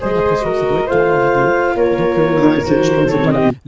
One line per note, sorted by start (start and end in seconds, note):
0.00 0.88 G#3
0.00 0.42 G#4
0.00 0.44 C5
0.00 0.89 D#5
0.42 0.86 F#4
0.42 0.85 A#4
0.85 1.74 A3
0.85 2.63 F4
0.85 1.74 C5
0.85 1.76 F5
1.74 2.62 A#3
1.74 3.06 A#4
1.74 2.65 C#5
2.62 3.50 D#3
2.62 3.07 F#4
2.62 3.10 C5
3.06 3.50 C4
3.06 3.28 A4
3.06 3.31 C#5
3.31 3.50 G4
3.31 3.50 D#5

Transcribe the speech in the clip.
pas une impression, ça doit être tourné en vidéo. Donc, euh, Ouais, les, voilà,